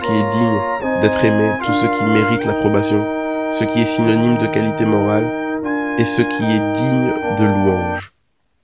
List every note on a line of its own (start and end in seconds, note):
0.00 0.80 A#3
0.00 0.80 F4
0.00 0.80 C#5
0.00 0.81 A#5
0.80 1.62 C4
0.80 1.59 D#4
0.80 1.60 C5
0.80 1.61 G#5
1.59 2.39 F4
1.59 8.00 A#4
1.59 2.39 F5
1.65 2.42 D4
2.39 4.01 D#4
2.39 5.58 G5
2.45 5.62 D#4
4.01 4.81 D#3
4.81 5.61 D#4
5.62 6.42 D4
5.62 6.40 F4
5.62 6.41 G#5
6.40 7.20 D#4
6.40 7.22 D#4
6.40 8.00 G5
7.20 8.00 A#3
7.20 8.00 D4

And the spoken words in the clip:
qui est digne d'être aimé, tout ce qui mérite l'approbation, ce qui est synonyme de qualité morale, et ce qui est digne de louange.